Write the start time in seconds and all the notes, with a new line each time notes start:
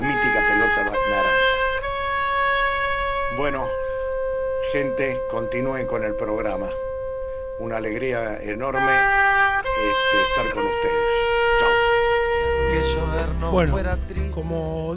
0.00 G#4
0.92 C5
1.81 C#5
3.58 C5
8.73 G4
9.64 C5
10.56 A#4